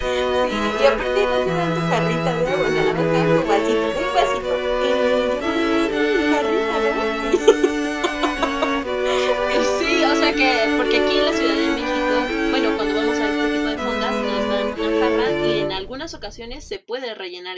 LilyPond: <<
  \new Staff \with { instrumentName = "violin" } { \time 4/4 \tempo 4 = 122 dis''4 e''4 dis''4 e''4~ | e''4 fis''4 b'4 cis''4~ | cis''4 d''2 e''4 | fis''4 e''2 fis''4~ |
fis''2 d''2 | e''4 fis''4 d''4 e''8 fis''8 | g''2 fis''2 | e''4 d''4 cis''4 d''4 | }
  \new Staff \with { instrumentName = "violin" } { \time 4/4 b'1~ | b'4. a'8 gis'4 a'4 | cis''4 b'2 a'4~ | a'1~ |
a'8 b'8 cis''4 b'2 | a'1 | b'4 a'2. | b'2 a'2 | }
  \new Staff \with { instrumentName = "viola" } { \time 4/4 fis'4 gis'4 fis'4 gis'4~ | gis'4 fis'4 e'2 | fis'2. e'4 | d'4 cis'2 d'4~ |
d'4 cis'4 fis'4 g'4 | e'4 d'4 fis'4 e'4 | d'4 e'4 d'2 | b2 e'4 f'4 | }
  \new Staff \with { instrumentName = "cello" } { \time 4/4 b4 gis8 a8 b4 e4~ | e4 dis4 e4 a4 | ais4 b2 cis'4 | d'4 a2 d'4~ |
d'4 ais4 b2 | cis'4 d'2 cis'4 | b4 cis'4 d'2 | gis2 a4 d4 | }
>>